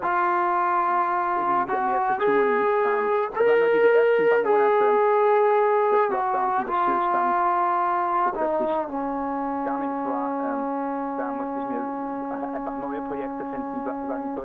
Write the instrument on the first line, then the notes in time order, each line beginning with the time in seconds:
trombone
0.02 F4
1.68 F#4
2.19 G#4
3.35 A#4
4.44 G#4
6.11 F#4
6.67 F4
8.34 D#4
8.88 C#4